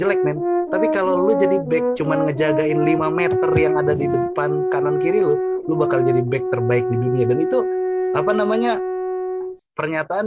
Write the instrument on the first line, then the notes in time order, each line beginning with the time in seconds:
horn
0.00 F#4
0.35 F4
0.67 D#4
1.03 C#4
1.64 B3
1.99 C#4
2.35 D#4
2.68 F4
3.00 F#4
3.98 F4
4.30 F#4
5.63 F4
6.26 F#4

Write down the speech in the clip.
jelek men. Tapi kalau lu jadi back cuman ngejagain 5 meter yang ada di depan kanan kiri lu lu bakal jadi back terbaik di dunia. Dan itu apa namanya pernyataan